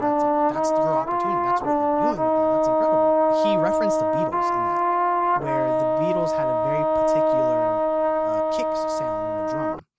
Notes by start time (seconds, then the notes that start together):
0.00 D4
0.53 D#4
1.06 F4
1.64 D4
2.16 D#4
4.31 F4
5.41 D#4